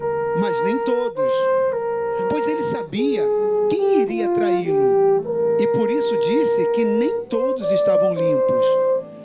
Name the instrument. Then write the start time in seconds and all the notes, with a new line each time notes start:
horn
0.00 A#4
1.15 C5
1.72 A#4
2.94 G#4
3.78 G4
4.08 F4
4.64 G4
5.24 A#4
7.30 C5
7.60 D5
8.15 C5